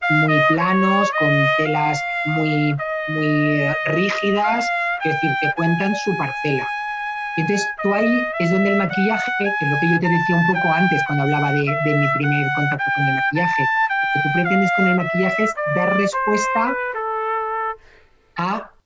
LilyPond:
\new Staff \with { instrumentName = "trumpet" } { \time 4/4 \tempo 4 = 108 f''8 dis''8 cis''4 dis''4 f''4~ | f''4 dis''2. | f''4 g''4 gis''2~ | gis''2 dis''4 e''4 |
fis''4 gis''4 a''4 g''4 | fis''4 e''4 fis''4 g''4 | a''4 g''4 f''4 e''4 | d''4 c''4 b'8 a'4. | }